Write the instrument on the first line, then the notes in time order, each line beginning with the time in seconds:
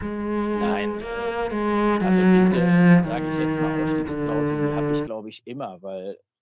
cello
0.01 G#3
1.01 A#3
1.50 G#3
2.01 F#3
2.56 F3
3.03 D#3
4.07 D3